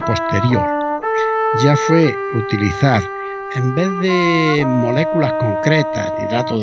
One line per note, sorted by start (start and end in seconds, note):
0.00 0.51 E4
0.51 1.01 D4
1.01 2.03 A4
2.03 4.06 G4
4.07 4.58 F4
4.60 6.57 D#4